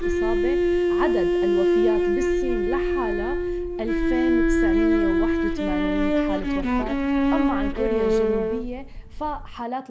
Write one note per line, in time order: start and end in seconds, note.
0.00 3.86 F4
3.86 5.56 E4
5.56 6.42 D4
6.42 6.63 C#4
6.63 6.85 B3
6.87 7.73 C#4
7.76 8.61 A3